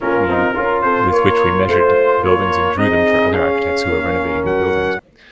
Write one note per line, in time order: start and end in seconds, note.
0.00 0.28 A#3
0.00 0.28 C#4
0.00 0.55 F4
0.00 0.81 A#4
0.28 0.56 C4
0.28 0.55 D#4
0.55 0.83 C#4
0.55 2.77 F4
0.55 0.83 A#4
0.81 1.09 C4
0.81 1.11 A4
0.81 1.09 C5
1.09 1.64 A#3
1.09 1.66 A#4
1.09 1.67 C#5
1.66 2.21 A3
1.66 2.21 C5
1.66 2.24 C5
2.21 2.76 A#3
2.21 2.77 A#4
2.21 2.77 C#5
2.76 3.32 C4
2.76 3.32 D#4
2.76 3.88 G#4
2.76 3.33 D#5
3.32 3.88 C#4
3.32 4.99 C#4
3.32 4.44 F5
3.88 4.43 A#3
3.88 4.99 A#4
4.44 4.99 F#3
4.44 4.99 F#5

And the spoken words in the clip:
we, with which we measured buildings and drew them for other architects who were renovating the buildings.